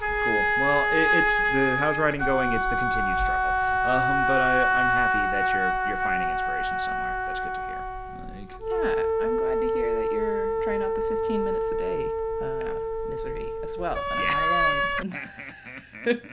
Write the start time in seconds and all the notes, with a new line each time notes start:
0.00 G#4
2.19 F#4
8.59 A4
13.94 C#5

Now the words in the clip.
cool. Well, it, it's the how's writing going? It's the continued struggle. Um, but I I'm happy that you're you're finding inspiration somewhere. That's good to hear. Like. Yeah, I'm glad to hear that you're trying out the 15 minutes a day uh, misery as well. That I'm Yeah. not alone. In